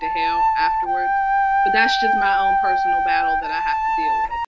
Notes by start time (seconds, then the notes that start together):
0.00 A5
0.85 G5
3.41 A5
4.29 A#5